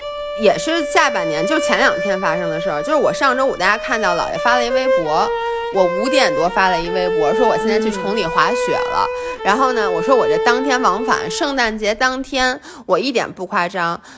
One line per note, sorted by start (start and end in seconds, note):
0.00 3.60 D5
3.60 4.32 D#5
4.34 4.68 D5
4.68 5.04 C5
5.04 5.74 A#4
5.74 6.46 C5
6.47 6.83 A#4
6.85 7.92 A4
7.92 9.36 B4
9.37 11.54 A4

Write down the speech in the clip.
也是下半年，就前两天发生的事儿，就是我上周五大家看到姥爷发了一微博，我五点多发了一微博，说我现在去崇礼滑雪了，然后呢，我说我这当天往返，圣诞节当天，我一点不夸张，